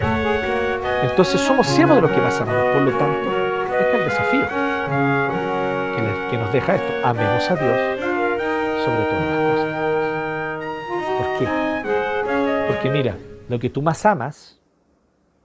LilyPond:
<<
  \new Staff \with { instrumentName = "trumpet" } { \time 4/4 \tempo 4 = 147 fis''2 gis''2~ | gis''4 fis''4 dis''4 cis''4~ | cis''4 dis''4 f''4 fis''4 | f''4 fis''2.~ |
fis''4. g''4 dis''4 f''8~ | f''8 g''2.~ g''8~ | g''2 ais''2 | gis''4 fis''4 f''8 dis''4. | }
  \new Staff \with { instrumentName = "clarinet" } { \time 4/4 cis''2 dis''4 cis''4~ | cis''8 b'8 ais'4 fis'2 | ais'4 b'2 ais'4 | gis'4 ais'2.~ |
ais'8 cis''4 d''4 c''4. | ais'1~ | ais'2. dis''4~ | dis''4 c''4 cis''4. c''8 | }
  \new Staff \with { instrumentName = "saxophone" } { \time 4/4 a'8 gis'8 fis'2~ fis'8 dis'8 | f'4 cis'4 b4 cis'4 | fis'2 gis'4 cis'4~ | cis'1~ |
cis'4. d'4 g'4 f'8~ | f'8 dis'2.~ dis'8~ | dis'2~ dis'8 f'8 fis'4 | dis'4 gis'2. | }
  \new Staff \with { instrumentName = "double bass" } { \time 4/4 a4 ais4 b4 cis'4 | cis4 fis4 b4 ais4 | fis4 b4 gis4 cis'4 | cis4 fis2.~ |
fis8 ais4 b4 c'4 d'8~ | d'8 dis'2 dis4.~ | dis2. dis'4 | c'4 gis4 cis'4 gis4 | }
>>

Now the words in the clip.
Entonces somos siervos de lo que más amamos. Por lo tanto, este es el desafío que, que nos deja esto. Amemos a Dios sobre todas las cosas. ¿Por qué? Porque mira, lo que tú más amas